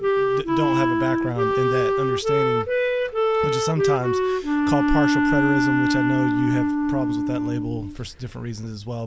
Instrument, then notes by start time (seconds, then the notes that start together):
clarinet
0.00 G4
0.44 E4
1.35 G4
2.21 A4
2.66 B4
3.12 A4
3.76 G4
3.99 F#4
4.42 D4